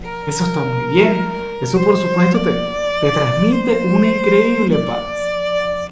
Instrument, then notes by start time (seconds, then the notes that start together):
violin
0.03 A#4
1.75 C5
2.34 D5
3.52 C5
4.71 D5